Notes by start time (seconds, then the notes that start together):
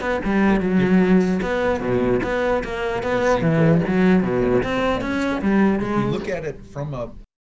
0.00 B3
0.24 G3
0.60 F#3
1.42 B3
1.80 B2
2.23 B3
2.63 A#3
3.03 B3
3.41 E3
3.87 F#3
4.22 B2
4.63 C4
5.01 C#4
5.41 G3
5.79 G#3